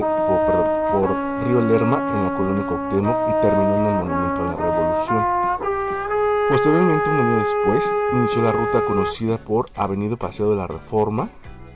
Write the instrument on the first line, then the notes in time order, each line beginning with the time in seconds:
trombone
0.00 D#4
1.03 C#4
3.03 D#4
4.05 C#4
4.57 D#4
5.07 F4
5.63 G4
6.09 G#4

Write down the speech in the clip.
por, Río Lerma en la colonia Cuauhtémoc y terminó en el Monumento a la Revolución. Posteriormente, un año después, inició la ruta conocida por Avenida Paseo de la Reforma,